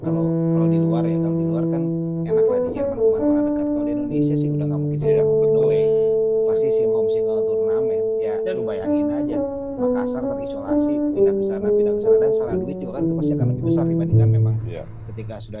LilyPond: \new Staff \with { instrumentName = "tuba" } { \time 4/4 \tempo 4 = 132 e1~ | e4 a8 b8 cis'8 a8 d'4~ | d'4 d2 a4~ | a1~ |
a2.~ a8 d'8~ | d'8 cis'4 b4 cis'4 d'8~ | d'8 g4 gis4 a4 fis8~ | fis8 e8 d8 b,8 e4 a,4 | }